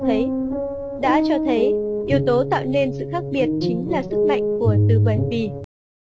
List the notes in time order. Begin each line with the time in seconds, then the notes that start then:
0.00 C4
0.50 C#4
1.04 D#4
1.54 G#3
2.10 C#3
3.37 D#3
3.60 F3
3.88 F#3
4.10 G#3
4.63 G#2
5.16 C#3